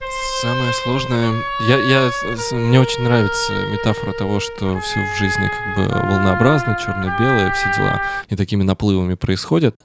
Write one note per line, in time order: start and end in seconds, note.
0.00 1.18 C5
1.21 2.37 C#5
2.37 4.72 A#4
4.73 5.89 G#4
5.89 7.05 F4
7.05 8.23 G4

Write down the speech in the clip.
Самое сложное... Я, я, мне очень нравится метафора того, что все в жизни как бы волнообразно, черно-белое, все дела и такими наплывами происходят.